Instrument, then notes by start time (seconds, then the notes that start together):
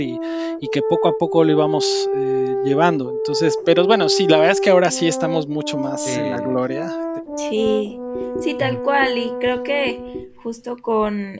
horn
0.00 E4
0.62 A4
1.20 G4
3.04 A4
3.63 G4
4.84 C4
5.49 D4
6.64 E4
7.26 D4
7.54 C4
7.87 B3